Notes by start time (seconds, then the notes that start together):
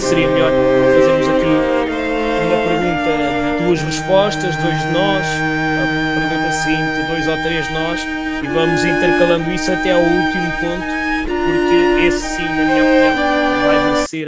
0.00 C3 D#4 G4 C5
0.94 C4
1.44 A#3
1.86 A3 C5 F5
2.80 A#3 D4 A#4
3.73 D#3 D#4 G5
7.50 D#4
8.44 D4 F4 G#5
9.37 D#4 G5
10.79 G#5
11.26 D4 F4 A#5
12.20 D#4 G5
12.67 C5
13.12 B3 D4 D5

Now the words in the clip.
seria melhor fazermos aqui uma pergunta, duas respostas, dois de nós, a pergunta seguinte, dois ou três de nós, e vamos intercalando isso até ao último ponto, porque esse sim, na minha opinião, vai merecer